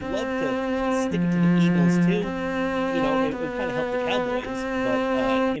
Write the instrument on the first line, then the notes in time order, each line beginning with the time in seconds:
cello
0.01 C4
1.11 F3
2.22 C4
3.32 B3
4.44 C4